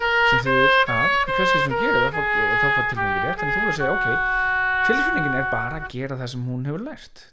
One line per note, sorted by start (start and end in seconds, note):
0.00 0.42 A#4
0.45 0.86 C5
0.86 1.27 C#5
1.27 1.69 C5
1.69 2.11 A#4
2.12 2.95 G#4
2.95 3.36 G4
3.36 3.78 G#4
3.78 5.89 F#4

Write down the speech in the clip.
sem þýðir að í hverskið sem þú gerir þá fá, þá fá tilfinningin rétt. Þannig að þú verður að segja ok tilfinningin er bara að gera það sem hún hefur lært.